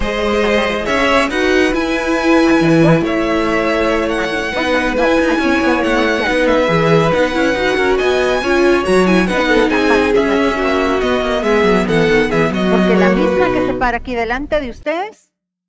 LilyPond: <<
  \new Staff \with { instrumentName = "violin" } { \time 4/4 \tempo 4 = 139 dis''2 e''4 fis''4 | gis''2. e''4~ | e''4. fis''2 gis''8~ | gis''4. fis''4. e''4~ |
e''8 fis''2 gis''4.~ | gis''8 ais''8 gis''8 fis''4 gis''4 e''8~ | e''4. dis''4 e''4 fis''8~ | fis''8 e''8 dis''4 cis''8 b'4. | }
  \new Staff \with { instrumentName = "violin" } { \time 4/4 c''2 cis''4 b'4~ | b'2. cis''4~ | cis''2~ cis''8 b'4.~ | b'8 cis''2 b'4.~ |
b'2 ais'8 dis''4 cis''8~ | cis''4. b'8 a'8 gis'4.~ | gis'8 fis'2 gis'4 a'8~ | a'8 gis'8 fis'2. | }
  \new Staff \with { instrumentName = "viola" } { \time 4/4 gis'2. fis'4 | e'1~ | e'2~ e'8 dis'4 e'8~ | e'2~ e'8 dis'4 gis'8~ |
gis'8 dis'8 e'8 fis'2 f'8~ | f'8 fis'8 e'8 dis'2 cis'8~ | cis'4. b2~ b8~ | b2 ais4 dis'4 | }
  \new Staff \with { instrumentName = "cello" } { \time 4/4 gis2 cis'4 dis'4 | e'2 e4 a4~ | a2~ a8 b4 e'8 | dis'8 cis'8 b8 a4 b4 e8~ |
e8 b8 cis'8 dis'8 cis'8 b4 cis'8~ | cis'8 fis4 b4 c'4 cis'8~ | cis'8 ais4 b8 ais8 gis8 fis8 e8 | dis8 e8 fis2 b,4 | }
>>